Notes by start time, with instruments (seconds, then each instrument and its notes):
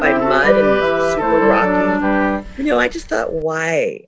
0.00 bassoon C4, clarinet E4, oboe G4, flute E5
0.19 clarinet F#4, oboe A4
0.41 bassoon G3, clarinet G4, oboe B4, flute D5
0.80 bassoon E3, flute E5
1.17 bassoon A3, clarinet E4, oboe A4, flute C5
1.40 bassoon G3
1.60 bassoon F#3, clarinet D4, flute D5
2.01 bassoon G3, oboe G4, flute B4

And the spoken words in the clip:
by mud and was super rocky, you know, I just thought, why?